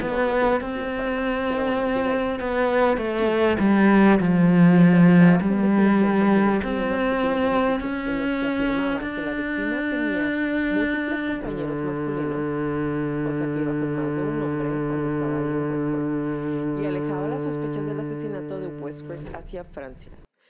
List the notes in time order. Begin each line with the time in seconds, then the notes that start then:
0.00 B3
0.60 C4
2.39 B3
2.97 A3
3.59 G3
4.19 F3
5.40 G3
6.63 C4
7.80 C#4
9.00 D4
11.45 D3